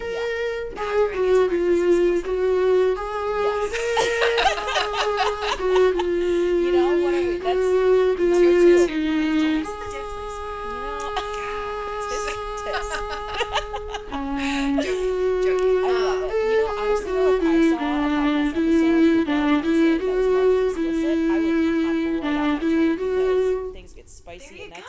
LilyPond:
\new Staff \with { instrumentName = "viola" } { \time 4/4 \tempo 4 = 81 ais'4 gis'8 fis'8 f'4 fis'4 | gis'4 ais'4 gis'4. fis'8 | f'2 fis'4 f'4 | dis'4 gis'2.~ |
gis'2. cis'4 | fis'2 a'8 gis'8 fis'8 e'8 | d'4 e'4 d'8 e'8 fis'4 | e'2 d'8 e'8 fis'4 | }